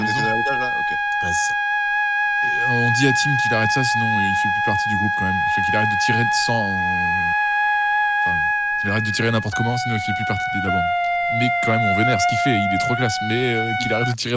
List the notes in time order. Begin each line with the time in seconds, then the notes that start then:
0.00 G#5
9.51 F#5
10.67 F5
12.97 F#5